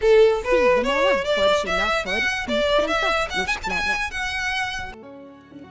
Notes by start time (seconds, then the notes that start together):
0.01 A4
0.44 B4
0.83 C#5
1.24 D5
1.66 E5
2.05 F#5
2.48 D5
2.87 E5
3.30 F#5
3.47 G#5
3.63 A5
3.69 G#5
4.10 F#5